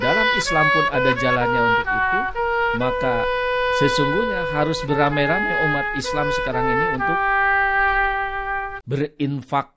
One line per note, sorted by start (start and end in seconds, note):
0.00 0.44 B4
0.45 0.91 C#5
0.92 1.15 B4
1.15 1.38 C#5
1.39 1.85 A#4
1.85 2.31 F#4
2.34 2.79 A#4
2.79 4.88 B4
4.88 5.10 A4
5.10 6.03 G#4
6.03 6.50 B4
6.52 6.98 A4
6.98 8.81 G4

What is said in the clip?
dalam Islam pun ada jalannya untuk itu, maka Sesungguhnya harus beramai-ramai umat Islam sekarang ini untuk berinfak